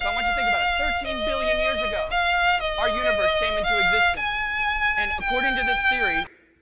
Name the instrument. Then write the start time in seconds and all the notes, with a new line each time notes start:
violin
0.00 F5
1.04 D#5
2.10 F5
2.60 D#5
3.63 F5
4.16 G#5
5.19 G5